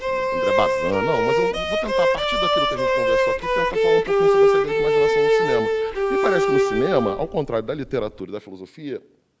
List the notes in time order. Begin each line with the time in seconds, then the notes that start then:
0.00 C5
0.91 A#4
1.53 D#5
1.88 C5
2.17 D5
2.76 C5
3.42 B4
3.74 A4
4.06 G4
4.67 A4
5.94 G4